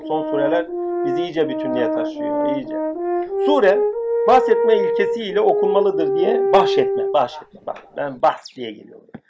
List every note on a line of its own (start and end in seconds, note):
0.00 0.65 D#4
0.66 1.32 F4
1.36 2.13 D#4
2.13 2.62 D4
2.63 2.94 D#4
2.94 3.27 F4
3.27 3.60 G4
3.61 3.92 G#4
3.92 5.23 A#4
5.28 5.89 G#4
5.89 7.20 G4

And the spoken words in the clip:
Son sureler bizi iyice bütünlüğe taşıyor. iyice. Sure bahsetme ilkesiyle okunmalıdır diye bahşetme. Bahşetme. Bak ben bahs diye geliyorum.